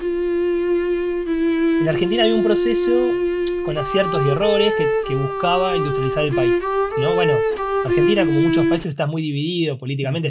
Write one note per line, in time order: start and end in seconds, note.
0.00 1.26 F4
1.26 1.88 E4
1.88 3.75 F4
3.75 4.38 G4
4.41 5.03 A4
5.03 6.29 G4
6.31 6.60 F4
6.60 6.91 G4
6.91 7.54 A4
7.57 7.87 G4
7.87 8.16 F4
8.16 8.79 E4